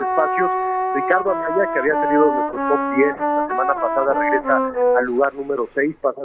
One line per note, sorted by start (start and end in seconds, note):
0.00 1.26 F#4
1.26 1.89 E4
1.89 2.53 D4
2.53 3.16 C#4
3.17 3.49 D4
3.49 3.76 F#4
3.76 4.08 E4
4.12 4.43 D4
4.43 4.73 C4
4.73 5.04 B3